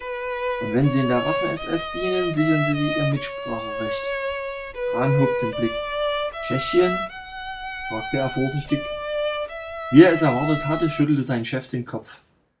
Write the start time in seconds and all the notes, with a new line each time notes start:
0.00 B4
0.83 C#5
1.56 D#5
2.36 E5
2.73 D#5
3.15 C#5
4.74 B4
5.52 D5
6.33 E5
7.09 F#5
8.68 D5
9.48 E5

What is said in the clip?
Und wenn Sie in der Waffen-SS dienen, sichern Sie sich Ihr Mitspracherecht. Rahn hob den Blick. Tschechien? fragte er vorsichtig. Wie er es erwartet hatte, schüttelte sein Chef den Kopf.